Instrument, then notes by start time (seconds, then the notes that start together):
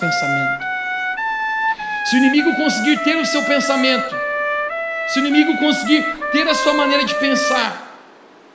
trumpet
0.00 F5
0.59 F#5
1.16 A5
1.77 G#5
2.37 F#5
2.95 E5
4.11 D5
4.69 E5
5.30 F#5
5.84 E5
6.20 D5
6.48 C5
7.07 D5